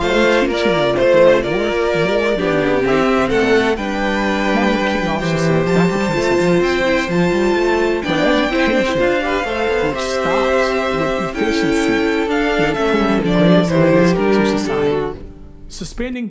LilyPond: <<
  \new Staff \with { instrumentName = "violin" } { \time 4/4 \tempo 4 = 127 f''4 d''4 c''4 d''4~ | d''2 e''4 fis''4 | g''1 | a''2 g''4 a''4~ |
a''4 g''2 f''4~ | f''4 e''2. | g''2 f''4 e''4 | d''4 c''4 ais'4 a'4 | }
  \new Staff \with { instrumentName = "violin" } { \time 4/4 c''4 ais'4 c''4 ais'4~ | ais'4 g'2 a'4 | b'2. c''4~ | c''1~ |
c''4 d''4 c''4. b'8 | c''1 | a'1~ | a'4 g'2~ g'8 fis'8 | }
  \new Staff \with { instrumentName = "viola" } { \time 4/4 f'1~ | f'4 d'4 c'2 | d'2. g'4~ | g'4 f'4. e'8 f'4~ |
f'4 d'4 e'8 d'16 e'16 f'8 g'8 | a'4 g'2. | e'2 d'4 cis'4 | d'4 e'4 d'2 | }
  \new Staff \with { instrumentName = "cello" } { \time 4/4 a4 ais4 a4 ais4~ | ais4 b4 c'4 a4 | g2. e4 | f8 g8 a8 f8 c'4 f8 g8 |
a4 b4 c'4 d'4 | a8 b8 c'2. | cis'2 d'4 a8 g8 | f4 e8 f8 g4 d4 | }
>>